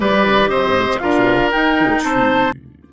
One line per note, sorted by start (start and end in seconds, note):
0.00 0.49 G3
0.00 1.00 G4
0.00 0.49 B4
0.00 0.49 D5
0.49 1.00 C4
0.49 1.00 C5
0.49 0.99 D#5
0.99 1.53 D4
0.99 1.51 F4
0.99 2.03 A#4
0.99 1.49 F5
1.51 2.52 D#4
1.51 2.04 D#4
1.51 2.01 G5
2.03 2.52 C4
2.03 2.52 C5
2.03 2.52 A5